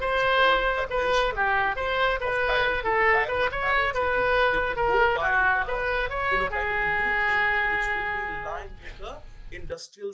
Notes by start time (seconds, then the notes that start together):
0.00 C5
0.90 B4
1.36 G4
1.76 C5
2.20 B4
2.83 A4
3.28 B4
3.51 C#5
3.94 B4
4.75 A#4
5.21 F#4
5.67 B4
6.09 C#5
6.50 G#4